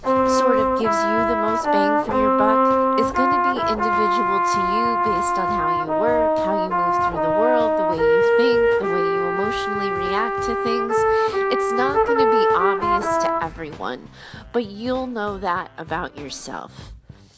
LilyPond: \new Staff \with { instrumentName = "trombone" } { \time 4/4 \tempo 4 = 143 c'2 e'2 | d'4 c'2~ c'8 f'8~ | f'8 e'8 f'2.~ | f'2 dis'2 |
f'4 dis'2 ais'4~ | ais'4 g'2.~ | g'2 a'4 g'4~ | g'8 a'16 ais'16 a'4 g'8 f'8 e'4 | }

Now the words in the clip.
sort of gives you the most bang for your buck is going to be individual to you based on how you work, how you move through the world, the way you think, the way you emotionally react to things. It's not going to be obvious to everyone, but you'll know that about yourself.